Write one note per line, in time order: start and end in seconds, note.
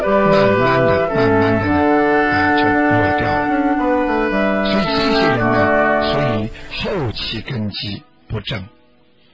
0.00 0.57 G3
0.00 1.08 G4
0.00 1.08 B4
0.00 0.54 D5
0.57 1.11 E3
0.57 1.64 E5
1.08 1.62 A3
1.08 1.62 C#4
1.08 3.76 A4
1.62 2.69 D3
1.62 4.83 D4
1.62 4.30 F#5
2.72 3.48 D4
3.48 3.75 C#4
3.78 4.04 B3
3.78 4.84 B4
4.07 4.30 A3
4.30 4.84 G3
4.30 5.35 E5
4.84 5.38 A3
4.84 5.37 C#4
4.84 5.11 A4
5.13 5.38 G4
5.35 6.45 D3
5.35 6.47 A3
5.35 6.45 F#4
5.35 6.42 D5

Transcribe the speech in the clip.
慢慢的、慢慢的呢，啊，就抹掉了。所以这些人呢，所以后期根基不正。